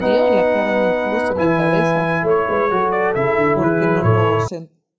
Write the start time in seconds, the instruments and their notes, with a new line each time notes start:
0.00 tuba B3, trombone D#4, horn B4, trumpet F#5
1.36 tuba E3, trombone E4, trumpet G#5
2.22 tuba A3, horn C#5, trumpet C#5
2.48 tuba G#3, horn B4
2.70 tuba F#3, trombone F#4, horn A4
2.91 trumpet D5
3.14 tuba C#3, trombone E4, trumpet E5
3.36 tuba D3
3.57 tuba E3, horn G#4, trumpet B4
4.03 tuba A2, horn A4, trumpet C#5